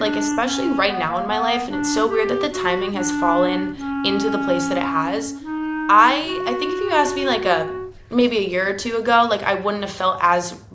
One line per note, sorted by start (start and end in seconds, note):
0.00 0.42 D4
0.42 0.84 C#4
0.85 1.06 B3
1.06 1.27 A#3
1.27 1.68 B3
1.68 2.07 D4
2.07 2.48 G4
2.49 2.91 F#4
2.92 3.75 D4
3.75 5.41 C#4
5.41 6.24 D#4
6.24 7.91 F#4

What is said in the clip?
Like especially right now in my life, and it's so weird that the timing has fallen into the place that it has. I I think if you asked me like a maybe a year or two ago, like I wouldn't have felt as